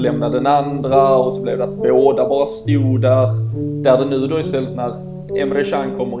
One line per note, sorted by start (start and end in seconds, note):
0.00 0.88 D3
0.90 1.78 G3
1.78 2.65 A3
2.65 3.53 A2
3.53 4.41 D3
4.42 5.28 F#3
5.28 6.16 G3